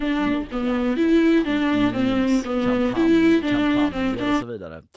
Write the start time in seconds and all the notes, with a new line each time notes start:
0.00 D4
0.51 B3
0.97 E4
1.44 D4
1.92 C4
2.45 B3
2.96 E4
3.42 D4
3.91 C4
4.19 D4